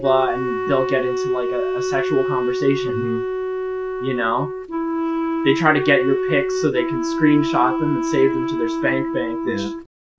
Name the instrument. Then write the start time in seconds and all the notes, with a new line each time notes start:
clarinet
0.00 F#4
4.68 E4
5.70 F#4
6.71 E4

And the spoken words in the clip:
blah, and they'll get into like a, a sexual conversation. Mhm. You know, they try to get your pics so they can screenshot them and save them to their spank bank, which Yeah.